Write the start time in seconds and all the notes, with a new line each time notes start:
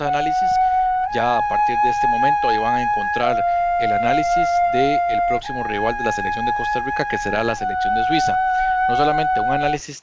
0.00 F#5
1.06 G#5
3.22 F5
5.42 G#5
7.58 F#5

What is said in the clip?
análisis. Ya a partir de este momento ahí van a encontrar el análisis del el próximo rival de la selección de Costa Rica, que será la selección de Suiza. No solamente un análisis